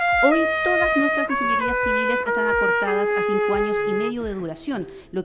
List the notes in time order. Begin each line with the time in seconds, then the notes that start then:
0.00 F5
0.31 D#5
1.28 C#5
1.60 B4
2.26 A#4
2.86 G#4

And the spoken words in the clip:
Hoy todas nuestras ingenierías civiles están acortadas a cinco años y medio de duración, lo